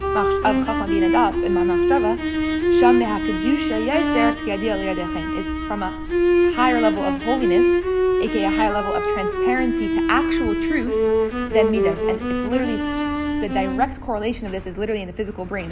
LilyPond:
\new Staff \with { instrumentName = "viola" } { \time 4/4 \tempo 4 = 138 g'4 c'8 d'8 e'4 f'4~ | f'4 dis'4 f'4 dis'4~ | dis'4 d'4 dis'2~ | dis'2 f'4 dis'4 |
cis'8 dis'8 f'4 fis'4 dis'4 | gis'4. fis'8 e'2~ | e'4 a4 b8 a8 g8 a8 | b8. c'16 d'2 c'4 | }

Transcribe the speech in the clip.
of chachma bin adas in my machshava, sham mehakadusha yaiser kiyadi aliyadechain is from a higher level of holiness, aka a higher level of transparency to actual truth than midas, and it's literally the direct correlation of this is literally in the physical brain.